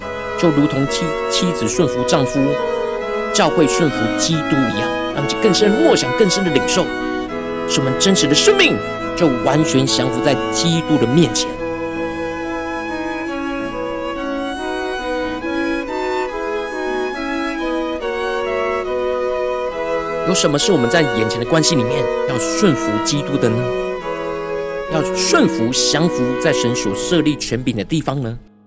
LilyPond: <<
  \new Staff \with { instrumentName = "violin" } { \time 4/4 \tempo 4 = 70 e''2 dis''4. e''8 | fis''4 gis''4 fis''2~ | fis''8 e''2. fis''8~ | fis''4. gis''2~ gis''8~ |
gis''8 fis''4. gis''8 a''8 gis''4~ | gis''4 fis''8 e''8 dis''4 e''4 | fis''4 dis''4 e''4 dis''4 | cis''2 b'2 | }
  \new Staff \with { instrumentName = "violin" } { \time 4/4 b'4 cis''4 b'2 | cis''8 dis''8 e''8 dis''8 cis''8 a'8 b'16 cis''16 b'8 | fis'8 gis'2 b'4 cis''8~ | cis''8 b'2. cis''8~ |
cis''4 b'2. | e''8 dis''8 cis''4 b'2 | cis''4 b'4. ais'8 b'4~ | b'4 ais'4 fis'2 | }
  \new Staff \with { instrumentName = "viola" } { \time 4/4 gis'4 fis'2 gis'4 | fis'8 dis'8 e'2~ e'8 dis'8~ | dis'8 b2 e'4.~ | e'8 dis'4 e'2~ e'8~ |
e'4 fis'8 dis'8 e'8 fis'8 gis'8 fis'8 | e'4 fis'2 gis'4 | fis'2 e'4 fis'4 | gis'4 fis'8 e'8 dis'2 | }
  \new Staff \with { instrumentName = "bassoon" } { \time 4/4 gis4 ais4 b4 ais8 gis8 | ais8 c'8 cis'8 b8 a8 fis8 b8 b,8~ | b,8 e2 gis4 a8~ | a8 b4 e4 e'8 dis'8 cis'8 |
b8 cis'8 dis'8 b8 cis'8 dis'8 e'8 dis'8 | cis'8 b8 ais4 b4 e4 | ais4 b8 ais8 gis4 fis4 | e4 fis4 b,2 | }
>>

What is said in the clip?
就如同妻妻子顺服丈夫，教会顺服基督一样，让我们更深的默想，更深的领受，使我们真实的生命就完全降服在基督的面前。有什么是我们在眼前的关系里面要顺服基督的呢？要顺服、降服在神所设立权柄的地方呢？